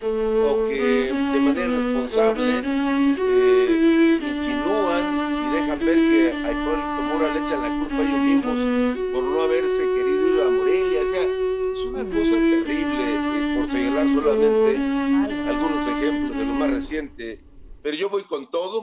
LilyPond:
\new Staff \with { instrumentName = "viola" } { \time 4/4 \tempo 4 = 114 a4. b8 cis'4 b4 | a8 b8 cis'4 fis'4 e'4 | d'2. e'4 | d'2. cis'4 |
b4 fis'2.~ | fis'2. e'4 | d'2 cis'4 a4 | cis'4 d'2 cis'4 | }